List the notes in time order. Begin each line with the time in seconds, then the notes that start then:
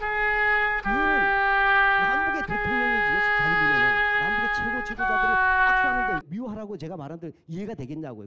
0.00 G#4
0.84 G4
2.48 G#4
4.97 F#4